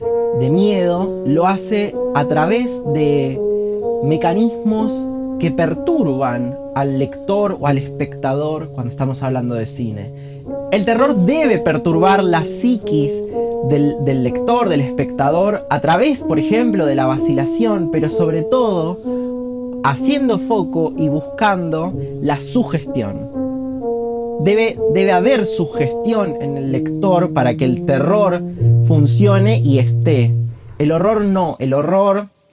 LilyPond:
\new Staff \with { instrumentName = "tuba" } { \time 4/4 \tempo 4 = 63 ais4 fis4 b4 ais8 gis8 | ais4 c'4 cis'2 | cis2. cis'8 b8 | ais8 gis8 fis8 gis8 ais4 b4 |
cis'4 dis'4 e'4 a4 | b4 c'4 cis'4 cis4 | cis'8 c'8 ais4 a4 ais4 | dis4 f4 ais,2 | }